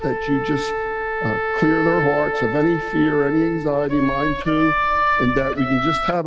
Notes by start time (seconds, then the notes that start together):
0.00 A4
3.89 C#5
4.45 D5
5.56 E5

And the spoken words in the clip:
that you just uh, clear their hearts of any fear, any anxiety, mine too, and that we can just have